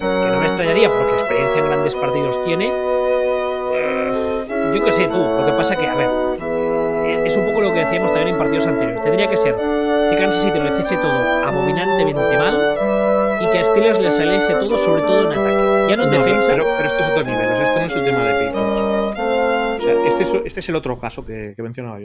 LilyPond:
<<
  \new Staff \with { instrumentName = "violin" } { \time 4/4 \tempo 4 = 94 fis''4 e''2 dis''4~ | dis''2. e''4 | fis''2 e''2~ | e''2. fis''4~ |
fis''4 g''4 a''4 g''8 fis''8 | e''2 fis''4 d''4 | e''4 f''4 g''4 gis''4 | f''4 dis''4 f''4 ais'4 | }
  \new Staff \with { instrumentName = "horn" } { \time 4/4 ais'4 b'4 cis''4 b'4~ | b'2~ b'8 a'8 gis'4 | cis''4 b'8 fis'8 gis'2 | a'2 cis''4 d''4~ |
d''2~ d''8 cis''8 d''4~ | d''4 cis''4 d''4 g'8 a'8 | b'4 c''4 cis''4 c''4 | gis'4 ais'4 c''4 f'4 | }
  \new Staff \with { instrumentName = "horn" } { \time 4/4 cis'4 gis'4 fis'2~ | fis'2. e'4~ | e'4 dis'4 b2 | cis'8 d'8 e'4 a'2~ |
a'4 d'8 e'8 fis'8 g'8 a'4 | b'4 a'2 d'4 | g'4 gis'4 ais'4 dis'4 | cis'2 c'4 cis'4 | }
  \new Staff \with { instrumentName = "bassoon" } { \time 4/4 fis4 gis4 ais4 b4~ | b2 c'4 cis'8 b8 | a4 b4 e2 | a8 b8 cis'4 a4 d'4~ |
d'8 cis'8 b4 fis4 e8 d8 | g4 a4 d'8. c'16 b8 a8 | g4 c'4 ais4 gis4 | cis'4 g4 a4 ais4 | }
>>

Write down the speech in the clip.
que no me extrañaría porque experiencia en grandes partidos tiene. Yo qué sé tú, lo que pasa que, a ver, eh, es un poco lo que decíamos también en partidos anteriores. Tendría que ser que Kansas City lo hiciese todo abominantemente mal y que a Steelers le saliese todo, sobre todo en ataque. Ya no en defensa. Pero, pero, esto es otro nivel, o sea, este no es el tema de Patriots. O sea, este es, este es el otro caso que, que mencionaba yo.